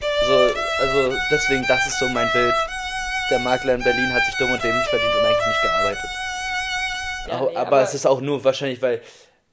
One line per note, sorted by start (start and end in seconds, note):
0.01 0.55 D5
0.55 1.09 E5
1.10 1.62 F#5
1.62 1.89 G5
1.91 2.14 F#5
2.14 2.67 E5
2.67 3.75 F#5
3.79 4.32 G5
4.32 4.59 F#5
4.59 4.86 E5
4.86 5.40 D5
5.40 5.92 E5
5.92 7.27 F#5